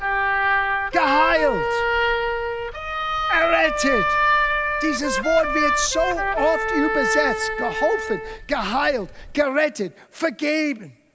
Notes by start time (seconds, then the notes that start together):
0.00 G4
0.92 C5
1.35 A#4
2.74 D#5
3.63 D5
5.02 C5
5.22 F5
5.42 D5
5.91 C5
6.16 G4
6.36 A4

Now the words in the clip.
geheilt, errettet. Dieses Wort wird so oft übersetzt, geholfen, geheilt, gerettet, vergeben,